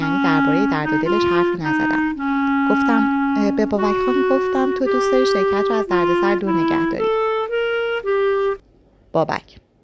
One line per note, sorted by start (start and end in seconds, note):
0.00 0.80 C#4
0.82 1.04 D#4
1.04 1.57 F4
1.61 2.15 D#4
2.15 3.75 C#4
3.75 4.82 F#4
4.83 5.87 G4
5.87 6.40 F4
6.43 6.96 E4
6.96 7.48 A4
7.48 8.02 A#4
8.03 8.56 G4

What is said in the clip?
یعنی درباره درد و دلش حرفی نزدم. گفتم به بابک خان گفتم تو دوست داری شرکت رو از دردسر دور نگه داری. بابک.